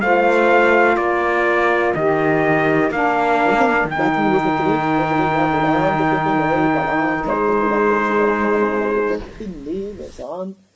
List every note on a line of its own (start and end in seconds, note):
0.00 0.97 A3
0.00 1.96 F4
0.00 0.99 C5
0.00 0.96 F5
0.96 1.93 A#3
0.96 7.28 A#4
0.96 1.93 D5
1.94 2.90 D#3
1.94 2.92 G4
1.94 2.91 D#5
2.90 3.84 A#3
2.90 3.88 D4
2.90 3.89 F5
3.84 7.23 D#3
3.84 7.27 G5
3.91 9.23 D#4
7.25 9.19 G#3
7.25 9.21 G#4
7.25 9.21 C5